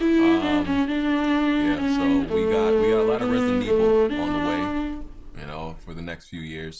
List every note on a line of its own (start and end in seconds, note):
0.00 0.41 E4
0.41 0.64 D4
0.66 0.87 C#4
0.87 1.77 D4
1.77 2.23 C#4
2.29 3.19 A3
3.19 3.64 B3
3.66 4.10 A3
4.10 5.01 D4